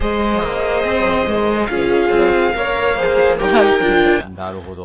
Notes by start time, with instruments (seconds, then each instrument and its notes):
0.00 cello G#3, viola G#4, violin C5 D#5
0.42 cello A#3
0.84 cello C4
1.26 cello G#3
1.66 cello C#4, viola F4, violin G#4 F5
2.09 cello C4
2.53 cello A#3, viola A#4, violin C#5
2.96 viola G#4, violin C5
3.37 cello D#4, viola G4, violin A#4 G5
3.80 cello D4, viola F4